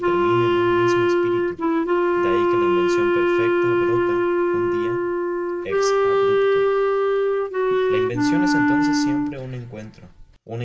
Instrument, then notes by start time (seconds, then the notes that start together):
clarinet
0.00 F4
1.58 E4
1.85 F4
5.69 G4
7.50 F#4
8.12 D4